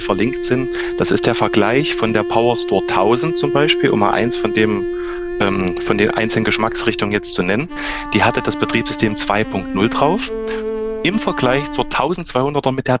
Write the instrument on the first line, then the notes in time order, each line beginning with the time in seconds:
viola
0.00 F4
7.68 D4
9.42 C4
10.26 A3
11.11 D4